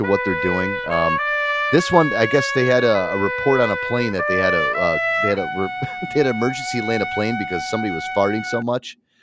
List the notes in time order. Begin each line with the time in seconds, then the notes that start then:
0.02 B4
0.89 C#5
1.18 D5
1.78 C#5
2.94 B4
4.17 D5
4.74 E5
5.36 F#5